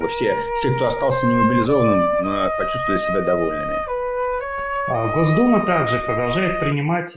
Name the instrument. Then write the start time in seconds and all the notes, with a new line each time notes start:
flute
0.00 A#4
1.10 C5
1.67 D5
2.22 D#5
3.87 B4
4.40 C#5
4.93 D#5